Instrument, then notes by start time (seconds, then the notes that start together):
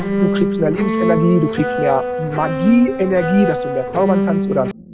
double bass
0.00 G3
0.80 A3
1.55 B3
2.36 C4
3.15 B3
3.96 G3